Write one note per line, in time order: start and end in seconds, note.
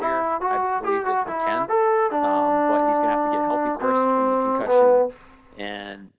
0.00 0.41 E4
0.41 0.83 F#4
0.84 1.05 G4
1.05 1.26 F#4
1.27 1.69 E4
1.69 2.10 A4
2.10 3.79 D4
3.81 4.65 C4
4.66 5.08 B3